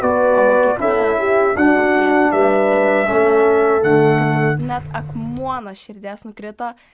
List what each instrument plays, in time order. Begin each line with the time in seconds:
0.00 tuba B3, trombone F#4, horn B4, trumpet D5
0.77 tuba C#4, trombone E4, horn A4, trumpet E5
1.18 horn G4
1.55 tuba D4, trombone D4, horn F#4, trumpet F#5
2.31 tuba G3, horn B4, trumpet E5
3.06 tuba A3, trombone C#4, horn A4
3.80 tuba D3, trombone A3, trumpet F#5